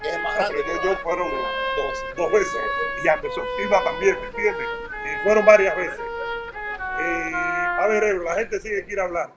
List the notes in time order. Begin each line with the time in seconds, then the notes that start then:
0.00 G#4
0.50 C#5
1.07 C5
2.15 C#5
3.22 B4
4.33 A#4
4.92 G#4
5.97 A#4
6.53 G#4
6.78 F#4
7.30 F4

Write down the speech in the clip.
Que es más No, grande pero yo, yo fueron Dos veces. dos veces. Y Anderson Silva también, ¿me entiendes? Y fueron varias veces. Eh, a ver, Ebro, la gente sigue quiere hablar.